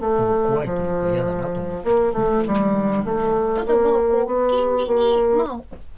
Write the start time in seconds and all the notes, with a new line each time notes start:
0.00 A3
0.65 F3
1.83 A#3
2.12 A3
2.47 G3
3.04 A3
3.65 A#3
4.26 B3
4.87 A#3